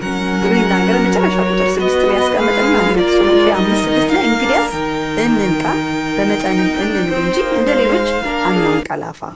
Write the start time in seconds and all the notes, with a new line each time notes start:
0.00 F#3 C#4 A#4 F#5
1.16 F#4 C#5
1.78 B3 B4 D#5
2.36 G#3 G#4 F5
2.94 A#3 F4 A#4 D5
3.25 G#3
3.52 G3 D#4 D#5
3.83 D#3
4.09 F5
4.15 A#3
4.41 D4
4.70 D#3 D#4 G5
6.47 D#4
6.77 D4
7.07 C4 C5
7.36 A#3
7.63 G#3 F5
8.23 A#3 D4 A#4
8.53 G#4